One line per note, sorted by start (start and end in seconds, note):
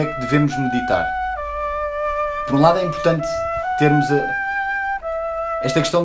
0.00 0.45 E5
0.49 1.36 F#5
1.36 3.17 D5
3.18 3.62 E5
3.62 4.08 F#5
4.08 4.99 G5
5.01 5.92 E5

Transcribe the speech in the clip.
é que devemos meditar por um lado é importante termos a, esta questão